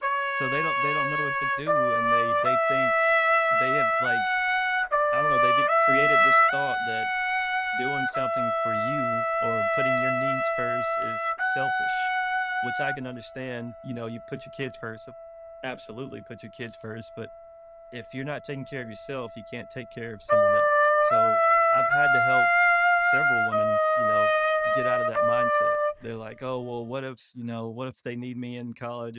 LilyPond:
\new Staff \with { instrumentName = "trumpet" } { \time 4/4 \tempo 4 = 74 cis''2 d''4 e''4~ | e''4 fis''4 d''4 e''4 | fis''2 e''2~ | e''2 fis''2 |
e''1~ | e''1~ | e''4 d''4 e''4 f''4~ | f''4 dis''2 d''4 | }